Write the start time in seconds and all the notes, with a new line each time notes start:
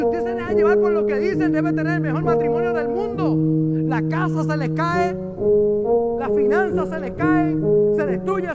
0.00 A#3
0.47 G#3
1.32 D#3
2.24 A#3
3.14 D#3
4.92 F#3
5.39 G#3
5.84 A#3
6.24 G#3
6.71 F#3
7.19 D#3
7.61 G#3
8.06 F#3